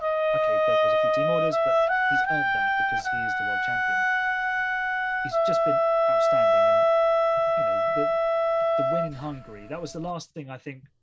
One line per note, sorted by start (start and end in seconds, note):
0.00 1.51 D#5
1.51 1.88 E5
1.88 2.25 F#5
2.25 3.01 G5
3.03 5.31 F#5
5.31 9.11 E5